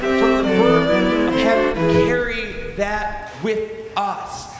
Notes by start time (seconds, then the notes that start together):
0.00 C4 G4 E5
0.42 F#3 A4 D5
0.66 E3
0.87 F#3 B3 E4
1.09 G#3
1.30 A3 C4 C5
1.53 D4 F#4
1.75 E3 E4 G#4 B4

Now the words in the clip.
from the burden of having to carry that with us.